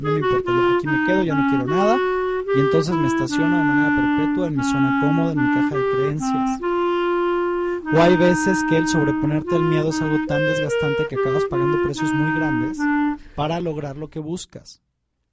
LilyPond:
\new Staff \with { instrumentName = "clarinet" } { \time 4/4 \tempo 4 = 146 gis'8 fis'8 f'4 dis'4 cis'4 | fis'2 g'4 e'4 | d'2. cis'4~ | cis'4 d'4 g'4 c'4 |
f'2. dis'4~ | dis'2. f'4 | dis'4 c''4 ais'4 g'4 | f'4 dis'2 d'4 | }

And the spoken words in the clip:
no me importa, ya aquí me quedo, ya no quiero nada, y entonces me estaciono de manera perpetua en mi zona cómoda, en mi caja de creencias. O hay veces que el sobreponerte al miedo es algo tan desgastante que acabas pagando precios muy grandes para lograr lo que buscas.